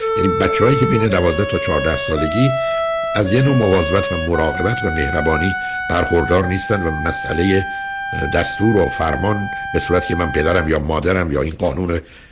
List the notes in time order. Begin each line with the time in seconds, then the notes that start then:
0.00 A4
1.09 C#5
2.14 E5
3.23 C#5
4.32 F#5
6.40 G5